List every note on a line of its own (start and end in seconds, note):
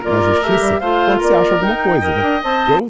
0.00 0.41 A#3
0.00 0.42 F4
0.00 0.80 A#4
0.00 0.43 D5
0.41 0.60 A3
0.41 0.82 G4
0.41 0.80 E5
0.60 0.80 G3
0.80 1.21 A3
0.80 1.60 F4
0.80 1.18 C5
0.80 1.20 F5
1.18 1.59 A#3
1.18 1.98 A#4
1.18 1.62 D5
1.59 2.19 D#4
1.59 2.00 D#4
1.59 2.42 G5
2.00 2.40 A#4
2.00 2.80 D#5
2.22 2.42 D4
2.43 2.80 C4
2.43 2.80 C5
2.43 2.80 A5